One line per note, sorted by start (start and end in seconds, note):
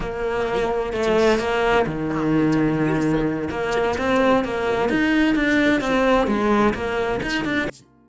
0.00 0.92 A#3
0.92 1.38 A3
1.38 1.85 A#3
1.86 3.49 D#3
3.50 3.97 A#3
3.98 4.44 C4
4.44 4.89 A#3
4.89 5.35 D#4
5.35 5.81 D4
5.81 6.27 C4
6.27 6.73 G#3
6.74 7.20 A#3
7.22 7.44 D#4
7.44 7.68 D4